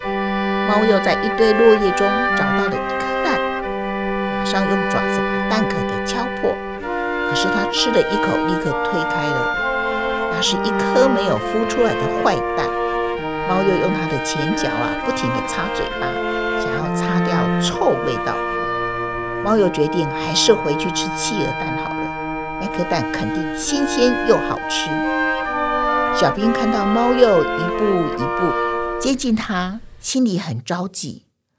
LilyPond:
<<
  \new Staff \with { instrumentName = "oboe" } { \time 4/4 \tempo 4 = 66 d''2 g''8 f''8 dis''4 | d''2.~ d''8 f''8~ | f''8 g''4 f''2 dis''8~ | dis''4. d''4 g''4.~ |
g''4. f''4 dis''4 d''8~ | d''4. g''2~ g''8~ | g''2 gis''4 g''4~ | g''8 f''8 dis''4 f''8 dis''8 d''4 | }
  \new Staff \with { instrumentName = "oboe" } { \time 4/4 b'4. c''8 d''4 c''4 | b'2.~ b'8 ais'8~ | ais'2~ ais'8 c''4 ais'8~ | ais'8 c''4 ais'2~ ais'8~ |
ais'8 c''2 a'4 ais'8~ | ais'1~ | ais'2.~ ais'8 c''8 | d''4 c''2 ais'4 | }
  \new Staff \with { instrumentName = "saxophone" } { \time 4/4 g'1~ | g'2.~ g'8 f'8~ | f'8 dis'4 d'4 c'4 g'8~ | g'8 f'2 dis'4.~ |
dis'4. f'2~ f'8~ | f'4. dis'2~ dis'8~ | dis'2 f'4 dis'4 | d'4 g'4 f'2 | }
  \new Staff \with { instrumentName = "cello" } { \time 4/4 g4. a8 b8 g8 c'4 | g2.~ g8 d'8~ | d'8 dis'4 ais4 a4 g8~ | g8 a4 ais4 dis4 dis'8 |
d'8 c'8 ais8 a4 f4 ais8~ | ais8 ais,4 dis2~ dis8~ | dis4 dis'4 d'4 dis'4 | b4 c'8 ais8 a4 ais4 | }
>>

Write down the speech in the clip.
猫又在一堆落叶中找到了一颗蛋，马上用爪子把蛋壳给敲破。可是它吃了一口，立刻推开了。那是一颗没有孵出来的坏蛋。猫又用它的前脚啊，不停的擦嘴巴，想要擦掉臭味道。猫又决定还是回去吃企鹅蛋好了，那颗蛋肯定新鲜又好吃。小兵看到猫又一步一步接近他，心里很着急。